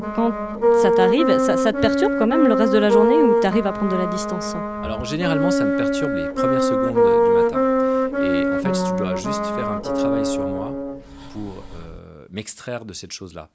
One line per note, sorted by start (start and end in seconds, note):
0.00 0.58 G#3
0.60 1.16 A#3
1.16 1.72 C4
1.72 2.28 C#4
2.28 2.86 C4
2.88 3.46 A#3
3.50 5.18 G#3
5.18 6.34 C#4
6.35 6.92 C4
6.93 7.51 A#3
7.52 8.10 C4
8.11 8.63 C#4
8.63 9.21 F#3
9.23 9.81 G#3
9.83 10.98 C#3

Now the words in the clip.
Quand ça t'arrive, ça, ça, te perturbe quand même le reste de la journée ou tu arrives à prendre de la distance? Alors généralement, ça me perturbe les premières secondes du matin. Et en fait, je dois juste faire un petit travail sur moi pour euh, m'extraire de cette chose-là.